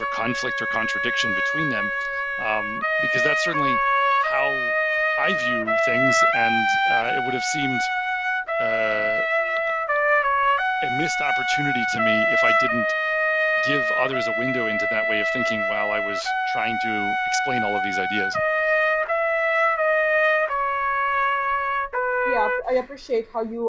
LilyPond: \new Staff \with { instrumentName = "trumpet" } { \time 4/4 \tempo 4 = 85 cis''1 | dis''4 cis''4 dis''2 | e''4 g''4 fis''2 | e''2 d''8 cis''8 fis''4~ |
fis''4 e''4 dis''2 | e''2. fis''4~ | fis''2 dis''4 e''4 | dis''4 cis''2 b'4 | }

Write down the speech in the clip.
or conflict or contradiction between them, um, because that's certainly how I view things, and uh, it would have seemed uh, a missed opportunity to me if I didn't give others a window into that way of thinking while I was trying to explain all of these ideas. Yeah, I appreciate how you